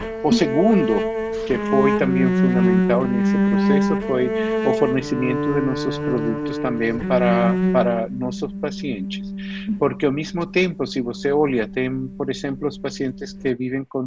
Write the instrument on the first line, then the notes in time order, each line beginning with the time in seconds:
cello
0.00 A3
1.53 G#3
2.01 F#3
3.03 G3
4.00 A3
4.98 D3
7.01 F#3
8.01 G3